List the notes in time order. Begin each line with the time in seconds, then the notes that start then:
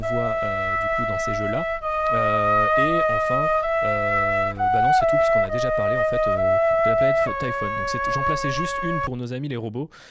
0.01 E5
1.81 D#5
3.62 E5
4.57 F#5
5.00 E5
5.48 D#5
6.36 E5
7.26 C#5